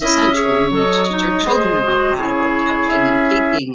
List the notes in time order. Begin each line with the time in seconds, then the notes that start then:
0.00 C#4 E4 D#5 E5
0.33 G#4 C#5
0.70 F#3 A4 D#5
1.09 D#4
1.42 G#3 G#4 C5
1.83 F#4
2.16 C#3 E4 G#4 C#5
2.88 C#4 E5